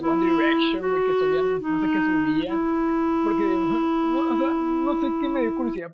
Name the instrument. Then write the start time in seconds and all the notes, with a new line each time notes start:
clarinet
0.00 E4
0.79 F#4
1.60 D#4
2.46 E4